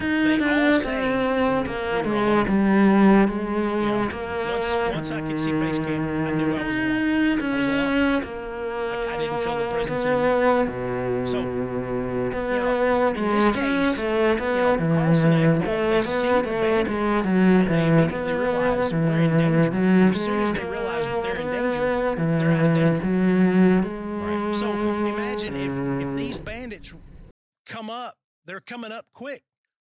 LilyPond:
\new Staff \with { instrumentName = "cello" } { \time 4/4 \tempo 4 = 73 dis'8 d'8 c'4 ais8 gis8 g4 | gis4 ais4 dis2 | dis'4 cis'4 ais2 | b4 b,2 b4 |
gis8 cis'8 a8 b8 e4 a8 b8 | a8 gis8 fis8 e8 b4 e4 | fis8 gis8 ais4 b4 e4 | fis4 gis2 cis4 | }